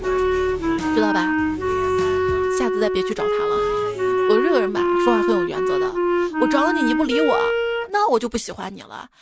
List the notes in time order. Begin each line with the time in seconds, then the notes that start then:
0.00 F#4
0.58 E4
0.78 D#4
1.57 F#4
3.16 G#4
3.95 F#4
4.71 F4
5.50 F#4
5.91 F4
6.29 D#4
7.07 A#4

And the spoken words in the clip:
知道吧？”下次再别去找他了。我这个人吧，说话很有原则的。我找你，你不理我，那我就不喜欢你了。